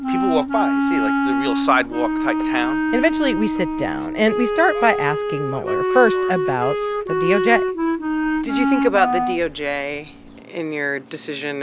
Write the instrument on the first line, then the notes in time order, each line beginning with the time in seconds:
clarinet
0.00 C4
0.45 C#4
1.89 D#4
4.23 G#4
5.64 F#4
6.56 G#4
7.05 F#4
7.74 E4
7.98 D#4
8.44 C#4
8.91 B3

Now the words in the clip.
People walk by. You see, like it's a real sidewalk type town. And eventually, we sit down and we start by asking Mueller first about the DOJ. Did you think about the DOJ in your decision?